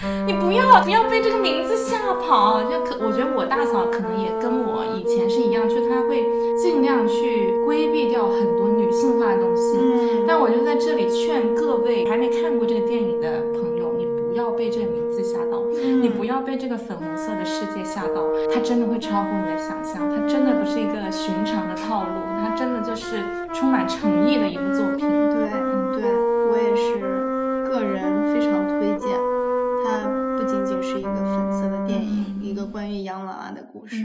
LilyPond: \new Staff \with { instrumentName = "bassoon" } { \time 4/4 \tempo 4 = 60 g4 c'4 b4 c'8 ais8 | a4 ais2.~ | ais1~ | ais1~ |
ais4 dis'4 dis4 dis'4 | d'4 dis'4 e'4 f'8 e'8 | d'8 cis'8 d'8 c'8 ais4 c'4 | d'4 b4 c'4 g4 | }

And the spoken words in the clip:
你不要不要被这个名字吓跑，就可我觉得我大嫂可能也跟我以前是一样，就她会尽量去规避掉很多女性化的东西。嗯。但我就在这里劝各位还没看过这个电影的朋友，你不要被这个名字吓到，嗯。你不要被这个粉红色的世界吓到，它真的会超乎你的想象，它真的不是一个寻常的套路，它真的就是充满诚意的一部作品。对，嗯对我也是个人非常推荐。它不仅仅是一个粉色的电影，嗯一个关于洋娃娃的故事。